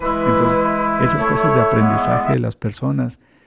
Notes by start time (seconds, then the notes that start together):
0.00 E3 G#3 E4 B4
1.17 A3 C#5
1.77 G#3 B3
2.08 D5
2.24 E5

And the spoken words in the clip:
Entonces esas cosas de aprendizaje de las personas,